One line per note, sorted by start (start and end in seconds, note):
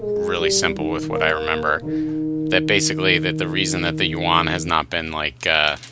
0.00 0.36 G#3
0.39 0.75 G3
0.75 1.10 D#3
1.10 1.82 A#3
1.82 4.68 D#3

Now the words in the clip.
really simple with what I remember. That basically that the reason that the yuan has not been like uh,